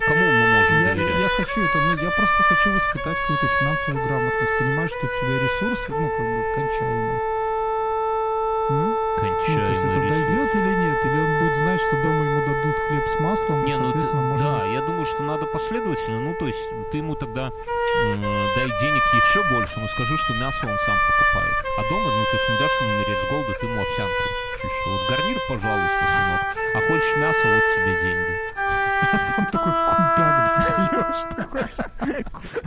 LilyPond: \new Staff \with { instrumentName = "oboe" } { \time 4/4 \tempo 4 = 61 a'4 b'8 cis''8 d''4 cis''4 | a'4 b'4 a'2~ | a'1~ | a'1~ |
a'2 ais'8 c''8 d''4 | dis''4 d''4 c''2 | b'4 c''4 g'4 a'4~ | a'4 g'4 e'2 | }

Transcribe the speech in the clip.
кому мы можем Я, я, доверять? я хочу это, но я просто хочу воспитать какую-то финансовую грамотность. Понимаешь, что у тебя ресурс, ну, как бы, кончаемый. А? Ну, то есть это ресурс. дойдет или нет? Или он будет знать, что дома ему дадут хлеб с маслом, Не, и, ну, соответственно, ты- можно... да, я думаю, что надо последовательно. Ну, то есть, ты ему тогда э, дай денег еще больше, но скажи, что мясо он сам покупает. А дома, ну, ты же не дашь ему умереть с голоду, ты ему овсянку. Чуть что. Вот гарнир, пожалуйста, сынок. А хочешь мясо, вот тебе деньги. А сам такой кумпяк достаешь. такой.